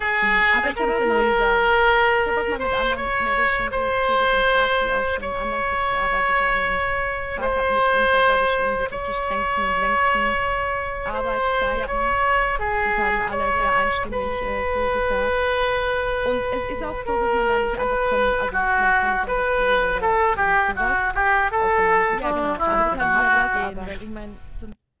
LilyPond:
\new Staff \with { instrumentName = "oboe" } { \time 4/4 \tempo 4 = 81 gis'4 ais'2~ ais'8 c''8 | cis''4 c''2 cis''4~ | cis''2 c''2 | cis''2. c''4 |
cis''4 gis'4 cis''4 b'4~ | b'2. ais'4 | b'4 fis'4 b'4 a'8 g'8 | fis'8 g'8 a'4 d'8 e'8 fis'4 | }